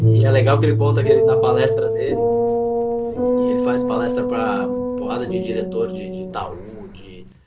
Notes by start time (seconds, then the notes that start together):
0.00 A2
1.03 A3
2.10 A#3
3.16 B3
5.27 F#3